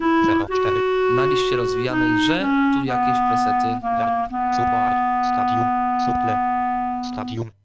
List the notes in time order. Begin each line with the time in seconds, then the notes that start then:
0.00 E4
0.48 F#4
1.89 D#4
2.38 C#4
2.85 B3
3.81 A#3
4.30 B3